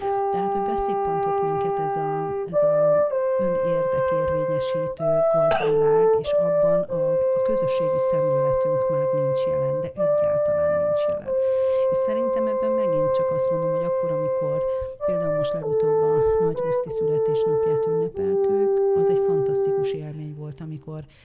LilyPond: \new Staff \with { instrumentName = "horn" } { \time 4/4 \tempo 4 = 96 g'1 | d''4 c''2. | e''4 a'4 d''4 c''4~ | c''1 |
d''2 c''2~ | c''1 | d''4 a'4. b'8 a'4~ | a'4 g'2. | }